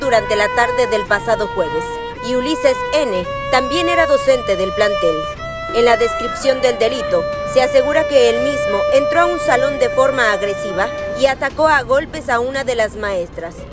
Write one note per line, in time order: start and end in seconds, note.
0.00 1.07 B4
1.08 2.15 A#4
2.16 3.23 B4
3.23 4.29 C#5
4.29 5.36 D5
5.38 6.42 E5
6.42 11.25 D5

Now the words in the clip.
durante la tarde del pasado jueves y Ulises N. también era docente del plantel. En la descripción del delito, se asegura que él mismo entró a un salón de forma agresiva y atacó a golpes a una de las maestras